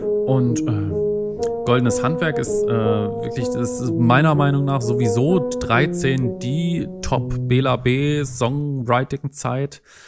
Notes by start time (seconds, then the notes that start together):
0.00 G#3
0.46 D#3
0.89 G#3
1.38 A#3
1.86 B3
2.31 A#3
2.46 G#3
2.82 A#3
3.39 B3
3.85 E3
4.34 F#3
4.81 G#3
5.02 A#3
5.27 B3
5.72 F3
6.21 F#3
7.14 B2